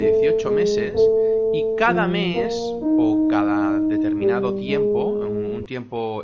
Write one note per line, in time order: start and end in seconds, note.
0.00 0.44 A3
0.44 0.91 G#3
0.94 1.87 A3
1.87 2.34 F3
2.34 2.81 A#3
2.81 4.20 D#4
4.20 4.66 G3
4.66 5.60 G#3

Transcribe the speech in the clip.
18 meses y cada mes o cada determinado tiempo, un, tiempo